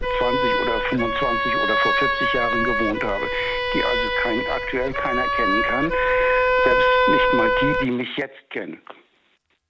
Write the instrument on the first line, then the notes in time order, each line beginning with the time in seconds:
oboe
0.02 B4
0.98 C#5
2.93 B4
4.93 C#5
5.89 B4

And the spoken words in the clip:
20 oder 25 oder vor 40 Jahren gewohnt habe, die also kein, aktuell keiner kennen kann, selbst nicht mal die, die mich jetzt kennen.